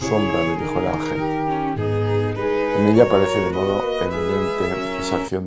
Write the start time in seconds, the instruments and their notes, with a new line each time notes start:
0.00 tuba C#3, viola E4, flute G#4, violin C#5
0.56 tuba D#3, viola D#4, violin A#4
1.18 flute G4
1.47 viola C#4
1.75 tuba G#2, viola B3, flute D#4, violin G#4
2.35 tuba G#3, viola D#4, flute G#4, violin B4
2.93 tuba F#3, viola F#4, flute A#4, violin C#5
3.51 tuba B3, flute B4, violin D#5
3.80 tuba A#3
4.10 tuba G#3, viola G#4, violin E5
4.68 tuba F#3, viola C#4, flute A#4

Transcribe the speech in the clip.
sombra, le dijo el ángel. En ella aparece de modo eminente esa acción